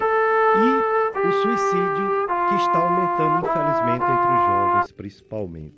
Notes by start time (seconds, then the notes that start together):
0.00 A4
1.14 G4
2.28 F4
3.44 E4
4.00 F4